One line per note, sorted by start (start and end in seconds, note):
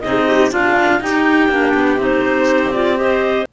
0.00 0.51 C4
0.00 0.51 D#4
0.00 0.27 G#4
0.00 0.49 D#5
0.27 0.51 G4
0.51 1.00 D4
0.51 1.00 F4
0.51 1.01 F5
1.00 1.48 D#4
1.00 1.49 D#4
1.00 3.00 G4
1.00 1.99 G5
1.48 1.73 A#3
1.48 1.98 D4
1.74 1.97 B3
1.97 3.45 C4
1.97 2.72 D#4
1.97 2.73 C5
2.73 2.96 F4
2.73 2.98 D5
2.96 3.45 G4
2.96 3.46 C5
2.96 3.46 D#5